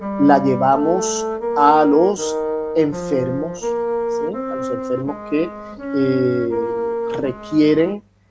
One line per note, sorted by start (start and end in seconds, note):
0.00 0.71 G3
0.71 1.40 A3
1.40 2.12 A#3
2.17 2.89 D#3
2.90 3.60 F3
3.60 4.31 A#3
4.31 5.04 C4
5.06 5.77 G#3
5.77 6.49 C#4
6.50 7.22 A#3
7.22 7.94 G#3